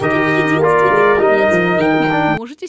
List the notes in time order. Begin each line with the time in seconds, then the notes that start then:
0.00 D#3 G4 A#4 D#5
0.58 A#3 F4 D5
0.90 G#3
1.17 G3 D#4 D#5
1.51 F3
1.77 D#3 G5
2.11 D4